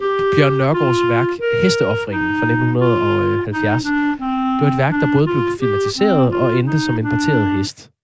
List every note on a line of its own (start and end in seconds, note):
0.00 0.70 G4
0.70 1.38 F4
1.38 2.08 A#4
2.09 2.77 D#4
2.77 3.47 F4
3.50 3.82 D#4
3.82 4.17 D4
4.17 4.87 C4
4.87 5.22 D4
5.23 5.58 F4
5.58 5.93 G4
5.94 6.28 C4
6.28 6.63 F4
6.63 6.98 D#4
7.00 7.67 D4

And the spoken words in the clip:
Bjørn Nørgaards værk Hesteoffringen fra 1970. Det var et værk, der både blev filmatiseret og endte som en parteret hest.